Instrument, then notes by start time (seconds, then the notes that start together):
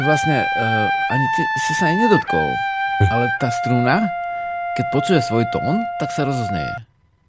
trumpet
0.00 G5
1.10 A5
2.26 G5
3.39 F5